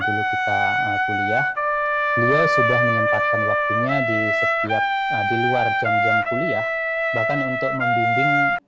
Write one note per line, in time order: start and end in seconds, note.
0.00 1.55 F#5
1.55 3.88 D5
3.88 4.66 E5
4.69 5.84 G5
5.84 6.23 F5
6.25 7.80 E5
7.80 8.57 F5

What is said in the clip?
dulu kita uh, kuliah. Beliau sudah menyempatkan waktunya di setiap uh, di luar jam-jam kuliah, bahkan untuk membimbing